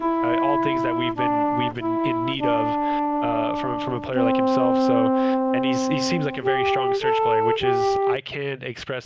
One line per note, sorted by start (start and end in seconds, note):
0.00 1.14 E4
1.14 1.72 D4
1.77 2.35 E4
2.36 4.10 D4
4.10 6.41 C4
6.41 6.99 G4
6.99 7.57 A4
7.58 8.16 G4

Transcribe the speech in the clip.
Uh, all things that we've been we've been in need of uh, from from a player like himself. So, and he's he seems like a very strong search player, which is I can't express